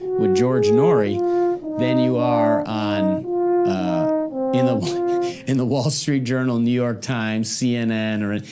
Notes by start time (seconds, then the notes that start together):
0.00 F#4
0.50 G#4
1.05 F4
1.61 D#4
2.13 D4
2.68 D#4
3.23 F4
3.75 D#4
4.29 C4
4.81 F4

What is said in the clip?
with George Noory than you are on uh, in the in the Wall Street Journal, New York Times, CNN, or